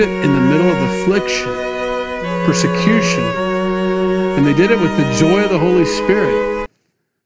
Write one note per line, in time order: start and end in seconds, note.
0.00 1.08 F#3
0.00 2.21 F#4
0.00 1.10 A#4
0.00 1.11 C#5
1.10 2.20 B3
1.10 3.33 B4
1.10 2.23 D#5
2.20 3.31 F3
2.20 3.33 G#4
2.20 4.43 C#5
3.33 4.44 F#3
3.33 4.44 F#4
3.33 5.56 A#4
4.43 5.55 G3
4.43 6.66 D#4
4.43 5.54 D#5
5.55 6.66 G#3
5.55 6.66 G#4
5.55 6.66 B4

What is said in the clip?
it in the middle of affliction, persecution. And they did it with the joy of the Holy Spirit.